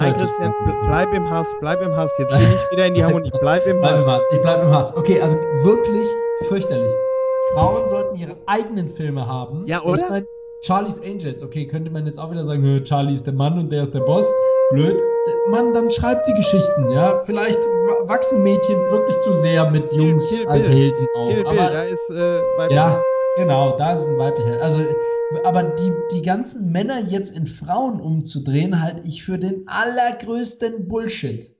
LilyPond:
\new Staff \with { instrumentName = "horn" } { \time 4/4 \tempo 4 = 73 gis'2 cis''2 | c''2 ais'2 | c''2 ais'2~ | ais'1~ |
ais'4 c''4 ais'4. dis''8 | d''8 c''8 ais'4 c''2 | ais'2. c''4~ | c''4 ais'2. | }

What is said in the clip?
Nein, Christian, bleib im Hass, bleib im Hass. Jetzt bin ich wieder in die Harmonie. Bleib im Hass. Bleib im Hass. Ich bleib im Hass. Okay, also wirklich fürchterlich. Frauen sollten ihre eigenen Filme haben. Ja, oder? Ich mein, Charlie's Angels, okay, könnte man jetzt auch wieder sagen, Charlie ist der Mann und der ist der Boss blöd. Mann, dann schreibt die Geschichten, ja. Vielleicht wachsen Mädchen wirklich zu sehr mit Jungs Kill, Kill als Helden auf. Kill aber Bill, da ist äh, Ja, genau, da ist ein weiblicher. Also, aber die, die ganzen Männer jetzt in Frauen umzudrehen, halte ich für den allergrößten Bullshit.